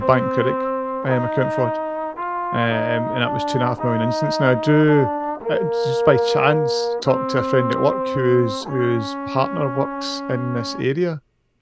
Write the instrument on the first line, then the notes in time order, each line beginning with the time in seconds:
trombone
0.00 C4
1.09 D#4
2.16 F4
2.69 D#4
3.22 D4
3.79 D#4
4.86 D4
5.41 A#3
7.03 C4
8.68 C#4